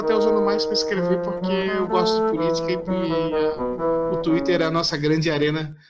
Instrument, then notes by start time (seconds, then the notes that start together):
bassoon
0.00 D#3
0.94 F3
1.40 F#3
1.65 G#3
1.87 A3
2.34 E3
2.86 F#3
3.08 E3
3.29 D#3
3.56 B2
3.76 E3
4.25 C#3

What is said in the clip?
até usando mais para escrever porque eu gosto de política e, e a, o Twitter é a nossa grande arena